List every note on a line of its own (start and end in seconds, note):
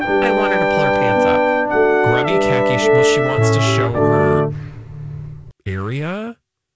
0.00 3.38 D4
0.00 1.71 B4
0.00 1.67 G5
0.07 1.14 G3
1.14 1.69 B3
1.69 2.28 A3
1.69 2.26 F#4
1.69 2.24 F#5
2.24 2.82 G3
2.24 2.78 B4
2.24 3.90 E5
2.78 3.35 A3
2.78 3.61 A4
3.35 3.91 A2
3.35 3.93 C#4
3.63 3.91 G4
3.93 4.49 D3
3.93 4.51 A3
3.93 4.50 F#4
3.93 4.49 D5